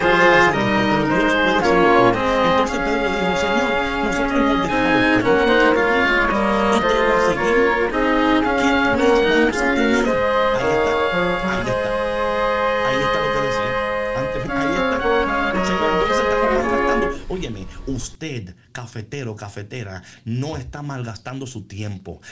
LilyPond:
<<
  \new Staff \with { instrumentName = "oboe" } { \time 4/4 \tempo 4 = 112 c''4 dis''4 c''4 cis''4 | dis''4 f''2. | dis''8. gis''4 fis''4 f''4 dis''16~ | dis''4.~ dis''16 cis''4 dis''4 f''16~ |
f''8. fis''4 f''4 dis''4 f''16~ | f''4.~ f''16 dis''2~ dis''16~ | dis''2. f''4 | fis''8 f''8 dis''2 cis''4 | }
  \new Staff \with { instrumentName = "flute" } { \time 4/4 gis'4 ais'4. gis'8 f'4 | gis'1~ | gis'4.~ gis'16 ais'8 c''8 cis''4~ cis''16~ | cis''8. c''4 ais'4 gis'4~ gis'16~ |
gis'8. ais'4 gis'8 ais'8 c''4 cis''16~ | cis''4.~ cis''16 c''2~ c''16~ | c''2. cis''4~ | cis''2 c''4 gis'4 | }
  \new Staff \with { instrumentName = "cello" } { \time 4/4 f'4 dis'2 cis'4 | c'4 cis'2.~ | cis'8. dis'4 cis'8 dis'8 f'4 ais16~ | ais8. f'2 dis'4 cis'16~ |
cis'4~ cis'16 dis'8 f'8 fis'8 gis'4~ gis'16~ | gis'1~ | gis'1 | cis'4 ais'4 gis'8. fis'16 f'4 | }
  \new Staff \with { instrumentName = "bassoon" } { \time 4/4 f4 g4 gis4 ais4 | gis4 cis'4 cis4.~ cis16 cis'16~ | cis'8. c'4 ais4. gis8 g16~ | g8. a4 ais4 c'4 cis'16~ |
cis'8. ais4 cis'4 gis4 dis16~ | dis8. f8 fis8 gis2~ gis16~ | gis2. cis'8 c'8 | ais8 gis8 fis8 dis8 gis4 cis4 | }
>>